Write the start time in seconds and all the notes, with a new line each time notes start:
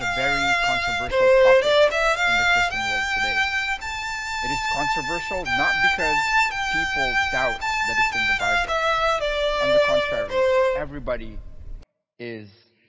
0.00 F5
1.11 C5
1.62 D5
1.91 E5
2.16 F5
2.70 G5
3.81 A5
5.45 G5
5.98 A5
6.50 G5
7.61 A5
8.12 G5
8.39 F5
8.68 E5
9.20 D5
10.29 C5